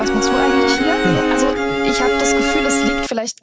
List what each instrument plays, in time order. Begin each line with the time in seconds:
0.00 cello A#3, viola C#4, violin F#4 F#5
0.77 cello C4, viola D#4, violin G#4
1.55 viola C#4, cello C#4, violin F5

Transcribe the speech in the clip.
was machst du eigentlich hier? Genau. Also ich habe das Gefühl, es liegt vielleicht